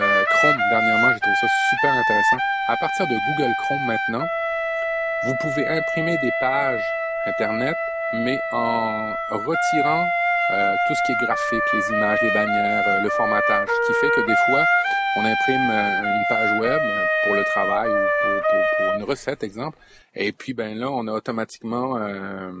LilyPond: \new Staff \with { instrumentName = "trumpet" } { \time 4/4 \tempo 4 = 101 d''8 e''8 f''4 g''4 a''4 | g''2. e''4~ | e''1~ | e''1 |
f''2. d''4 | dis''4 f''4 d''4 ais'4 | f''4 g''2 f''4 | dis''2 d''4 dis''4 | }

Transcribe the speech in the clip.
Chrome dernièrement, j'ai trouvé ça super intéressant. À partir de Google Chrome maintenant, vous pouvez imprimer des pages Internet, mais en retirant euh, tout ce qui est graphique, les images, les bannières, euh, le formatage, ce qui fait que des fois, on imprime euh, une page web pour le travail ou pour, pour, une recette, exemple, et puis ben là, on a automatiquement,